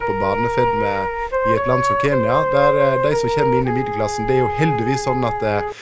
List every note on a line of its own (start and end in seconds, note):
0.00 1.29 A#4
1.31 1.55 C5
1.55 2.08 C#5
2.11 3.11 C5
3.11 3.63 A#4
3.64 5.72 G#4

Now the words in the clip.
på barnefedme i et land som Kenya. Der eh, de som kommer inn i middelklassen, det er jo heldigvis sånn at eh,